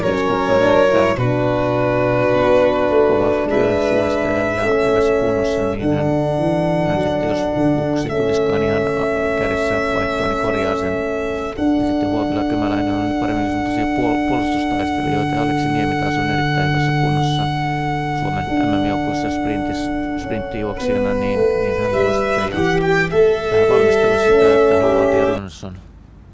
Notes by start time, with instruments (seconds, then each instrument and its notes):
0.00 tuba F#3, horn C#4, violin A#4 C#5
0.59 horn D4
0.88 horn E4
1.17 tuba B2, horn D4, violin F#4 B4
2.33 tuba B3
2.89 tuba A3
3.45 tuba G#3, violin B4 E5
4.62 tuba A3, horn C#4, violin A4
5.77 tuba D3, horn D4, violin F#5
6.37 tuba E3
6.94 tuba F#3
7.56 tuba D3
8.08 tuba A3, horn C#4, violin E5
11.56 horn D4, tuba D4, violin F#5
15.00 tuba D3
18.49 tuba D4
20.22 tuba C#4
20.76 tuba B3, violin B4
21.33 tuba A3
21.92 tuba G3, violin E5
22.51 tuba E3, violin G4 F#5
22.81 violin G5
23.10 tuba A3, violin A4 E5
23.67 tuba G3
24.24 tuba A3, horn C#4
24.81 violin G4